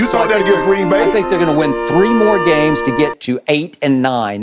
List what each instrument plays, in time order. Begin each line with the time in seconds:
0.00 bassoon F4, clarinet A4, oboe C5, flute A5
0.38 bassoon D#4, clarinet G4
0.78 bassoon D4, clarinet F4, oboe F5
1.18 bassoon C4, oboe D#5
1.56 bassoon A#3, oboe D5, flute A#5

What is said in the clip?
you thought that against Green Bay? I think they're going to win three more games to get to eight and nine.